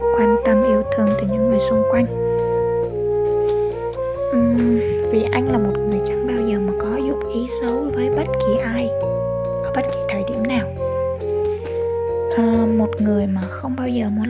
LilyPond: \new Staff \with { instrumentName = "horn" } { \time 4/4 \tempo 4 = 145 ais'4 c''4 cis''4 c''4~ | c''4 ais'2 gis'4~ | gis'4 ais'8 c''8 cis''4 gis'4~ | gis'1~ |
gis'2 ais'4 gis'4 | c''4 cis''2.~ | cis''2 c''4 gis'4 | ais'2.~ ais'8 gis'8 | }